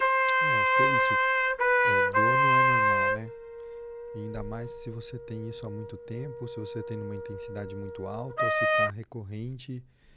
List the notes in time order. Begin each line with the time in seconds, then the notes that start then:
0.00 C5
1.58 B4
2.13 C5
3.19 A#4
8.36 D#5